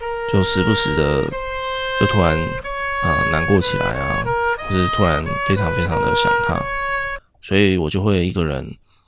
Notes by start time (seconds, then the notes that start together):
0.00 A#4
1.31 C5
2.63 C#5
3.60 B4
3.93 C#5
4.25 A#4
4.57 D#5
5.25 C#5
5.56 B4
5.90 A#4
6.53 C#5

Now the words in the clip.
就时不时的就突然啊难过起来啊，或是突然非常非常的想他，所以我就会一个人，